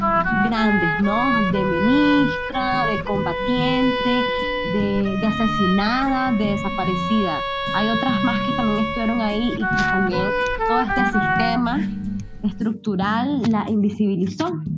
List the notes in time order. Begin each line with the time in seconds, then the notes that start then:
0.00 E4
0.24 F#4
0.55 G#4
1.03 C#5
1.53 B4
2.53 C#5
3.05 B4
5.04 D#5
6.06 C#5
9.60 F#4
10.11 B4
10.58 A4
10.87 G4
11.12 F#4